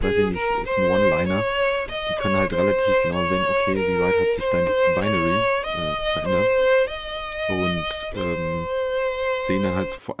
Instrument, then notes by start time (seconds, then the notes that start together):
violin
0.02 G#4
0.33 A#4
0.65 C5
1.25 C#5
1.89 D#5
2.18 C#5
2.51 C5
3.12 C#5
3.74 A#4
4.39 C5
5.02 C#5
5.63 D#5
6.25 C5
6.87 D#5
8.15 C5